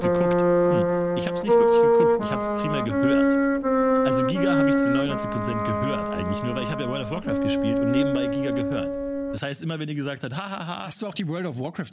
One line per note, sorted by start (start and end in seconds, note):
0.00 1.45 F3
1.46 2.18 A#3
2.18 2.88 G#3
2.88 3.60 C#4
3.62 4.33 C4
4.33 5.05 C#4
5.08 7.23 G#3
7.23 9.38 C#4